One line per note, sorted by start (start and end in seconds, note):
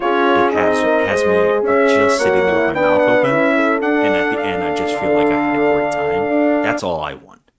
0.00 0.54 C#4
0.00 0.51 F4
0.00 0.83 G#4
0.00 0.54 C#5
0.51 1.09 C4
0.51 1.06 D#4
0.51 1.63 D#5
0.83 1.07 A#4
1.07 1.62 G#3
1.07 2.18 G#4
1.07 1.62 C5
1.62 2.16 C#4
1.62 2.72 C#5
1.62 2.18 E5
2.18 2.73 A#3
2.18 2.47 F#4
2.18 2.73 F#5
2.47 2.73 E4
2.72 3.26 B3
2.72 3.26 D4
2.72 3.54 B4
2.72 2.98 G5
2.98 3.24 F#5
3.24 3.80 C#4
3.24 3.81 E4
3.24 3.78 E5
3.55 6.80 A4
3.80 4.90 D4
3.80 6.80 D4
3.80 4.36 F#5
4.37 6.80 F5
4.92 6.27 D3
6.27 6.80 D4